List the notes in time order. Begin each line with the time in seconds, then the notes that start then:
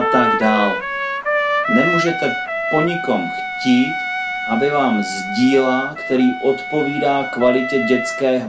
0.00 A4
0.40 B4
0.81 C#5
1.24 D5
1.64 E5
2.05 F#5
2.47 E5
2.87 F#5
5.95 E5
6.18 F#5
7.40 E5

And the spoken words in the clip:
tak dál. Nemůžete po nikom chtít, aby vám z díla, který odpovídá kvalitě dětské